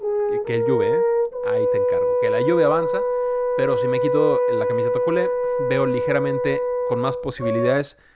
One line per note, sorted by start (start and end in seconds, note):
0.00 0.43 G#4
0.44 1.31 A#4
1.31 7.38 B4
7.38 7.81 C#5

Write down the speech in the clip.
que el Juve, ¿eh? ahí te encargo. Que la lluvia avanza, pero si me quito la camiseta culé, veo ligeramente con más posibilidades